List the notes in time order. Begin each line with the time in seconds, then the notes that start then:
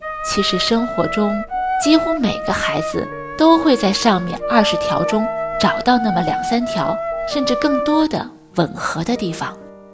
0.00 D#5
0.74 E5
1.48 F#5
1.82 E5
2.21 D#5
2.92 C#5
4.39 D5
5.11 E5
5.84 F#5
6.59 E5
7.30 D5